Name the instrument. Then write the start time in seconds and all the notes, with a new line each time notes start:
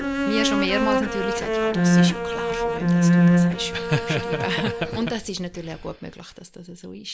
cello
0.00 C#4
0.68 C4
1.05 A#3
1.44 A3
1.74 F3
2.10 A#3
2.80 F3
3.53 A#3